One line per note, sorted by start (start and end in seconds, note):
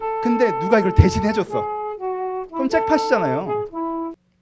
0.00 1.46 A4
1.48 1.96 G#4
1.96 2.45 F#4
2.49 2.69 E4
2.69 3.43 A4
3.44 3.68 G#4
3.69 4.14 E4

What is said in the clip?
근데 누가 이걸 대신해 줬어. 그럼 잭팟이잖아요.